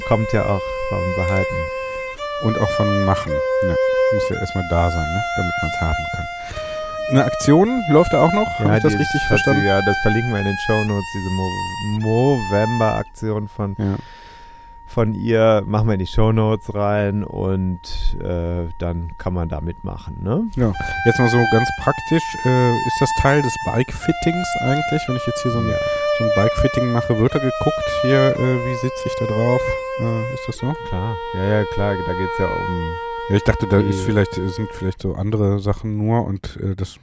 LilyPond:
\new Staff \with { instrumentName = "violin" } { \time 4/4 \tempo 4 = 55 c''2 d''4 c''4 | f''2 dis''4 f''4 | g''4. gis''8 ais''4 a''4 | ais''1~ |
ais''2. g''4 | a''2 f''4 d''4~ | d''4 dis''8 d''8 c''2 | ais'1 | }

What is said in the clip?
kommt ja auch vom Behalten. Und auch von Machen. Ja, muss ja erstmal da sein, ne? damit man es haben kann. Eine Aktion läuft da auch noch? Habe ich das richtig ist- verstanden? Sie, ja, das verlinken wir in den Show Notes, diese Mo Movember-Aktion von, Ja. Von ihr. Machen wir in die Show Notes rein und äh, dann kann man da mitmachen. Ne? Jetzt mal so ganz praktisch, äh, ist das Teil des Bike-Fittings eigentlich? Wenn ich jetzt hier so ein, ja, so ein Bike-Fitting mache, wird da geguckt, hier, äh, wie sitze ich da drauf? Äh, ist das so? klar. Ja, ja, klar. Da geht es ja um. Ja, ich dachte, da ist vielleicht, sind vielleicht so andere Sachen nur und äh, das,